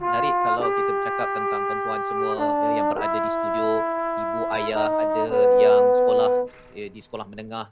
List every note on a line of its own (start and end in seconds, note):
0.00 0.59 F4
0.62 2.38 G4
2.38 2.97 D4
2.98 4.74 E4
4.74 5.29 D#4
5.29 6.47 B3